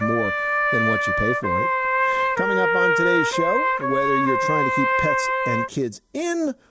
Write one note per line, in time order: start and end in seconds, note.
0.00 1.43 D5
1.43 2.36 C5
2.36 3.31 A#4
3.32 3.79 C5
3.81 4.26 C#5
4.26 5.68 C5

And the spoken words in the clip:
more than what you pay for it. Coming up on today's show, whether you're trying to keep pets and kids in